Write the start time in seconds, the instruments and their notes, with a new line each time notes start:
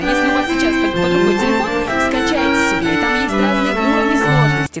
0.00 double bass B3, viola D4, oboe G4, violin G5
0.46 double bass C4, viola E4, oboe C5
0.92 double bass F3, viola F4, violin A5
1.16 double bass G3
1.40 double bass A3, viola C4
1.64 double bass A#3, viola D4
1.87 double bass C4, viola E4, oboe G4, violin E5
2.11 oboe A4, violin F#5
2.35 double bass C#4, oboe A#4, violin G5
2.81 double bass D4, oboe A4, violin F#5
3.06 viola D4
3.27 double bass G3, oboe B4, violin E5
3.51 viola C#4
3.65 viola B3
3.74 double bass A3, viola C#4, oboe A4
4.22 double bass D3, viola D4, violin F#5
4.47 viola C#4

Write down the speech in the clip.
Если у вас сейчас под, под рукой телефон, скачайте себе. И там есть разные уровни сложности.